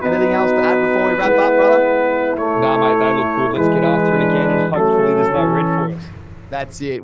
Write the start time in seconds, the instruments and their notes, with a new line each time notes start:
0.00 tuba B3, trombone D#4, horn F#4, trumpet B4
1.18 tuba G#3, trombone B3, horn E4
2.37 tuba A3, trombone A3, trumpet C#5
3.54 tuba E3, trombone G#3, trumpet B4
4.11 horn D4
4.74 tuba F#3, trombone A3, horn C#4, trumpet A4
5.30 tuba E3, trombone C#4